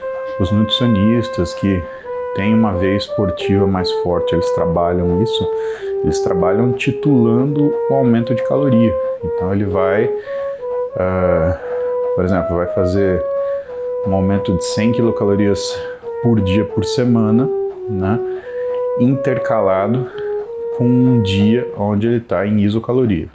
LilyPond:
\new Staff \with { instrumentName = "horn" } { \time 4/4 \tempo 4 = 88 c''2. b'4 | c''8 d''8 g'8 a'8 b'4 a'4~ | a'8 g'4. gis'4 ais'4 | c''4. ais'8 gis'4 cis''8 b'8 |
cis''4 b'4 e''8 dis''8 cis''4 | b'2.~ b'8 ais'8 | b'8 a'8 g'4 fis'4 b'4 | cis''4 fis'8 gis'8 ais'2 | }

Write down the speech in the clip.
os nutricionistas que têm uma veia esportiva mais forte, eles trabalham isso, eles trabalham titulando o aumento de caloria. Então ele vai, uh, por exemplo, vai fazer um aumento de 100 quilocalorias por dia por semana, né, intercalado com um dia onde ele está em isocaloria.